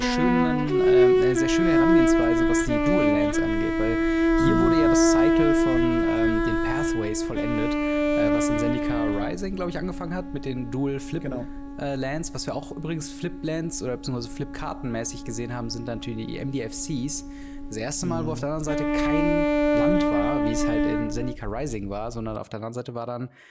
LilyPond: \new Staff \with { instrumentName = "viola" } { \time 4/4 \tempo 4 = 90 b4 fis'4 e'2 | d'4 e'2.~ | e'2. d'4~ | d'2 cis'2~ |
cis'1~ | cis'1~ | cis'1 | d'1 | }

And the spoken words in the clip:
schönen, äh, eine sehr schöne Herangehensweise, was die Dual Lands angeht, weil hier mhm. wurde ja das Cycle von ähm, den Pathways vollendet, äh, was in Zendika Rising, glaube ich, angefangen hat mit den Dual Flip genau. äh, Lands, was wir auch übrigens Flip Lands oder beziehungsweise Flip Kartenmäßig gesehen haben, sind natürlich die MDFCs. Das erste Mal, mhm. wo auf der anderen Seite kein Land war, wie es halt in Zendika Rising war, sondern auf der anderen Seite war dann,